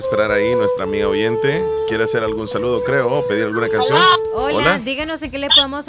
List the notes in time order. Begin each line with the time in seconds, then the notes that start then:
0.00 C5
0.26 B4
0.79 A4
2.44 B4
3.53 A4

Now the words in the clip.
esperar ahí. Nuestra amiga oyente quiere hacer algún saludo, creo, o pedir alguna canción. Hola, díganos en qué le podemos